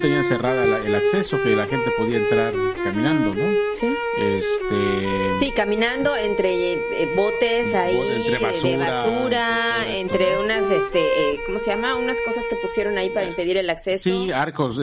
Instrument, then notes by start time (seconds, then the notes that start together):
violin
0.00 F4
0.45 G4
0.84 G#4
1.29 G4
1.68 A#4
2.12 G#4
2.53 F#4
2.76 F4
2.93 D#4
3.34 G#4
3.79 A#4
4.40 G#4
4.60 F#4
5.03 B4
5.47 A#4
10.07 C5
10.52 G4
10.92 C5
11.34 A#4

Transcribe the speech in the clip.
tenían cerrada la- el acceso, que la gente podía entrar caminando, ¿no? Sí. Este Sí, caminando entre eh, botes ahí entre de- de basura, esto, entre ¿no? unas, este, eh, ¿cómo se llama? Unas cosas que pusieron ahí para impedir el acceso. Sí, arcos,